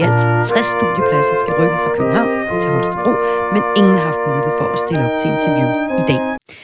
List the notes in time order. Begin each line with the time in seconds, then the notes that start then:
0.00 A#2 D4 F4 A#4
0.46 A#3 F4 A#4 D5
0.95 A3 C5
1.43 A#3 A#4 D5
1.97 C4 G4 D#5
2.47 F3 F4 A4
2.94 A#3 A#4 D5
4.91 D#4 G5
5.41 D4
5.88 C4 C5 G#5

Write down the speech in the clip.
alt 60 studiepladser skal rykke fra København til Holstebro, men ingen har haft mulighed for at stille op til interview i dag.